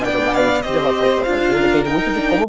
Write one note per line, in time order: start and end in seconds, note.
0.00 0.64 B3
0.00 0.61 D4
0.00 0.64 D5
0.00 0.34 G5
0.34 0.61 F5
0.61 1.25 C4
0.61 1.25 G4
0.61 1.52 C5
0.61 1.22 D#5
1.22 1.85 D4
1.22 1.86 F4
1.22 1.84 F5
1.52 2.44 A#4
1.84 2.44 D#4
1.84 2.14 D#4
1.84 2.44 G5
2.14 2.44 D4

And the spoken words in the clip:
vai jogar e o tipo de relação que você vai fazer depende muito de como